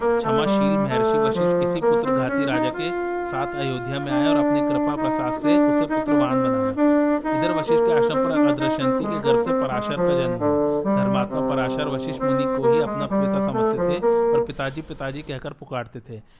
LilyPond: \new Staff \with { instrumentName = "bassoon" } { \time 4/4 \tempo 4 = 133 ais8 a8 g4 a4 f4 | ais8 c'8 cis'8 dis'8 f'2~ | f'4 d'2 dis'4 | d'4 dis'8 d'8 c'4 d'4 |
dis'4 ais4 c'8 d'8 dis'8 c'8 | gis8 ais8 c'8 gis8 f4 d4 | g4 c2 c'4 | ais8 gis8 g4 a8 f8 ais4 | }